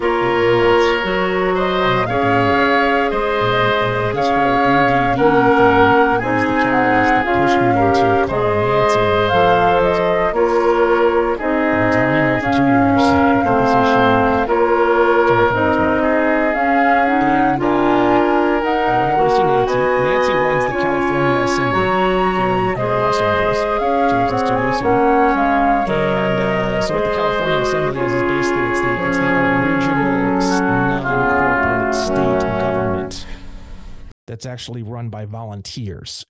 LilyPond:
<<
  \new Staff \with { instrumentName = "flute" } { \time 4/4 \tempo 4 = 58 cis''4. dis''8 f''4 dis''4 | f''4 fis''4 gis''8 fis''8 f''4 | dis''4 f''8 dis''8 cis''4 dis''4 | f''2 cis''4 dis''4 |
f''8 fis''8 gis''4 fis''4 gis''4~ | gis''4 ais''4 dis''4 f''8 fis''16 gis''16 | fis''8 f''8 dis''2 cis''4~ | cis''4 a'4 gis'8 fis'4. | }
  \new Staff \with { instrumentName = "oboe" } { \time 4/4 ais'4. c''8 cis''4 c''4 | cis''4 ais'4 gis'4. ais'8 | c''2 ais'4 gis'4~ | gis'8 ais'8 c''4 ais'4. gis'8~ |
gis'4 ais'2 dis''4 | cis''2 c''4 cis''4~ | cis''2 c''4 gis'4~ | gis'4. fis'8 f'4 cis'4 | }
  \new Staff \with { instrumentName = "clarinet" } { \time 4/4 f'4 fis'4 gis'2~ | gis'4 cis'4 dis'4 f'8 g'8 | gis'4 a'4 f'4 dis'4 | cis'4 c'4 f'4 dis'4 |
cis'8 dis'8 f'4 dis'8 fis'4. | f'4 fis'4 gis'2 | cis'4 ais'4 gis'8 fis'8 f'4 | cis'2 b8 a4. | }
  \new Staff \with { instrumentName = "bassoon" } { \time 4/4 ais4 fis4 cis'4 gis4 | cis'4 ais4 c'4 cis'4 | gis4 f4 ais4 c'4 | cis'4 a4 ais4 c'4 |
cis'4 d'4 dis'8 ais8 b4 | cis'4 fis4 gis4 cis'8 c'8 | ais8 gis8 fis4 gis4 cis4 | f4 fis4 cis4 fis,4 | }
>>